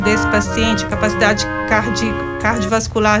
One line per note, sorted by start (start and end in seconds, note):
0.00 0.42 G#3
0.00 0.46 D4
0.00 0.44 F4
0.00 0.43 A#4
0.42 0.87 F#3
0.42 0.92 D#4
0.42 0.89 A#4
0.42 0.91 D#5
0.89 1.11 F3
0.89 1.36 F4
0.89 2.69 G#4
0.89 1.35 C#5
1.14 1.37 F#3
1.35 1.81 G#3
1.35 1.80 D#4
1.35 1.80 C5
1.80 2.69 C#3
1.80 2.48 F4
1.80 2.49 C#5
2.49 2.69 F#4
2.49 2.69 D#5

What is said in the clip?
desse paciente, a capacidade cardi, cardiovascular